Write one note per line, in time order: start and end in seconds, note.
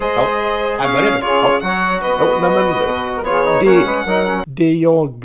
0.00 0.80 G#3
0.00 1.20 G#4
0.00 0.81 C5
0.00 0.82 D#5
0.81 1.22 C#4
0.81 1.21 C#5
0.81 1.21 F5
1.20 1.62 C#3
1.20 1.61 F4
1.20 1.64 G#4
1.20 1.60 C#5
1.60 2.02 F#3
1.60 3.24 F#4
1.60 2.00 C#5
1.60 2.01 F#5
2.00 2.84 B3
2.00 3.12 B4
2.00 3.22 D#5
2.84 3.22 B2
3.16 3.62 B3
3.16 3.26 A#4
3.25 3.44 F4
3.25 3.63 G#4
3.25 3.65 C#5
3.44 3.64 D#4
3.63 3.84 A#3
3.63 4.07 C#4
3.63 3.83 C#5
3.63 4.44 F#5
3.84 4.04 G#3
3.84 4.05 B4
4.05 4.44 F#3
4.05 4.26 D#4
4.05 4.44 A#4
4.26 4.44 C#4